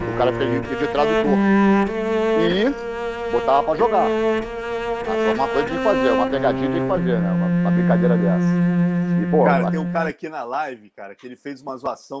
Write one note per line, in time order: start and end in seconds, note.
0.00 0.63 A#2
0.65 0.96 A#3
0.96 1.25 A3
1.25 1.87 G3
1.87 2.50 A3
2.52 3.79 A#3
3.81 4.42 A3
4.42 5.05 A#3
5.05 5.35 A3
5.35 5.67 A#3
5.68 6.30 C4
6.30 6.94 C3
6.96 10.11 F3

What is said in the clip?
O cara fica de, de tradutor. E botava para jogar. Alguma coisa tinha que fazer, uma pegadinha tinha que fazer, né? Uma, uma brincadeira dessa. E, pô, cara, tem um cara aqui na live, cara, que ele fez uma zoação.